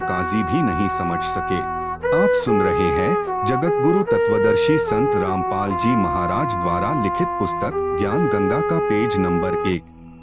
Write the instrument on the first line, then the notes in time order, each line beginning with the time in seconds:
trombone
0.00 F#4
2.02 B4
2.46 G#4
3.27 F#4
3.64 G#4
4.06 A#4
4.86 G#4
5.27 F#4
5.69 F4
7.70 G4
8.10 G#4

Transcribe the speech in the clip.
काजी भी नहीं समझ सके। आप सुन रहे हैं जगत गुरु तत्वदर्शी संत रामपाल जी महाराज द्वारा लिखित पुस्तक ज्ञान गंगा का पेज नंबर एक।